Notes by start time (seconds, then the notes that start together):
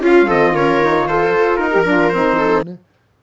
0.00 C#4 F4 F5
0.26 C4 A4 D#5
0.53 C#4 A#4 C#5
0.83 D#4
1.07 F4 A4 C5
1.56 D#4 A#4
1.70 G4
1.84 D4 F4
2.08 C4 D#4 C5
2.37 A4